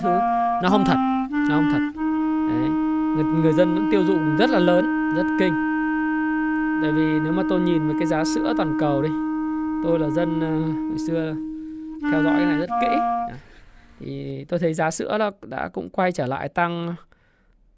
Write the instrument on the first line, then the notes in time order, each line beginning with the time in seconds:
clarinet
0.00 A#3
0.66 C4
1.28 D4
1.92 D#4
12.00 D4
12.67 A#3